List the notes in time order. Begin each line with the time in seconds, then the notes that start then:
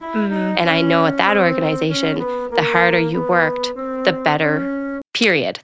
0.00 E4
0.30 D#4
0.63 C#4
1.24 C4
1.88 C#4
2.18 B3
2.50 A#3
3.12 B3
3.74 C4
4.39 C#4